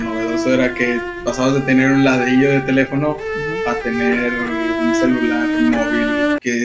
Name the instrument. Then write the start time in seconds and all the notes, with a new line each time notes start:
cello
0.00 E4
0.64 F4
1.28 G4
3.19 A4
3.81 G4
4.15 F4
4.47 E4
5.09 D#4
5.76 D4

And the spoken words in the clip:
novedoso era que pasabas de tener un ladrillo de teléfono a tener un celular móvil que